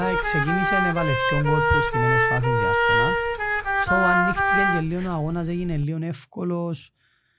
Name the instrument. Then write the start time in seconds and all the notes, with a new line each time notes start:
oboe
0.00 A#4
0.22 G#4
0.46 G4
0.95 C5
1.44 A#4
1.91 A4
2.42 A#4
3.38 G#4
3.64 G4
3.86 F4
4.35 G4